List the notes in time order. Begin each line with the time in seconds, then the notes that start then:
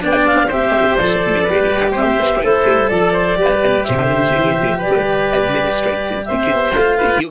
0.00 B3 D4 D5 G5
0.26 F5
0.47 C4 G4 C5 E5
0.96 F3 A4 D5
1.43 G3 B4
1.49 G4
1.91 C4 C5 E5
2.20 B3
2.43 A3 E4 A4 C5
2.64 G3
2.89 F3 A4 D5
3.12 C5
3.35 G3 G4 B4
3.83 C3 C5 E5
4.10 D3
4.35 E3
4.59 F3
4.78 G3 B4 D5
6.25 C4 C5 E5
6.51 B3
6.72 A3 F4 F5
6.97 B4